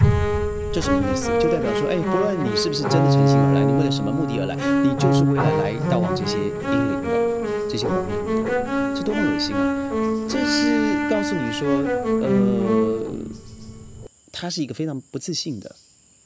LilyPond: \new Staff \with { instrumentName = "double bass" } { \time 4/4 \tempo 4 = 147 gis2 cis'8 c'8 ais4 | gis4 fis4 gis4 cis4~ | cis2.~ cis16 cis'8.~ | cis'16 cis4 dis4 f8 fis8 gis8.~ |
gis16 cis'4 ais4 gis4 fis8 gis16~ | gis16 a8 b8 cis'4 d'4 cis'8.~ | cis'16 a4 d'2~ d'8.~ | d'8 cis'8 b8 a8 g4 a4 | }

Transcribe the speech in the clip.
这什么意思？就代表说，哎，不论你是不是真的诚心而来，你为了什么目的而来，你就是为了来悼亡这些英灵的、这些亡灵的，这多么恶心啊！这是告诉你说，呃，他是一个非常不自信的，